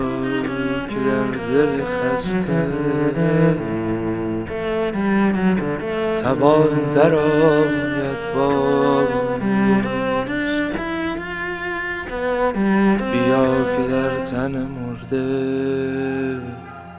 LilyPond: \new Staff \with { instrumentName = "cello" } { \time 4/4 \tempo 4 = 134 e'8 dis'8 cis'4 gis4 ais4 | b4 fis8 e8 d4 e4 | a,2 a4 g4 | fis8 d8 a4 d2 |
d'2 ais4 b4~ | b4 g4 c'4 d'4 | e'4 f'2 b4 | g4 c'4 b4 c'4 | }